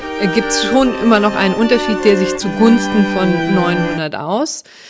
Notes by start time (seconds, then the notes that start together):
0.00 D#4 G4 A#4 G5
0.39 D4
0.78 C4 D#5 A5
1.59 D4 F#4 D5
1.99 C5
2.40 G3 D4 B4 G5
3.20 E3 E4
3.60 D4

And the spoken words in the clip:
gibt's schon immer noch einen Unterschied, der sich zugunsten von 900 aus